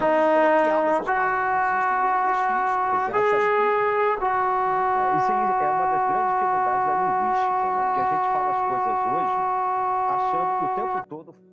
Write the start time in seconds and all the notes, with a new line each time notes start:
0.00 D#4
1.06 F#4
3.12 G#4
4.20 F#4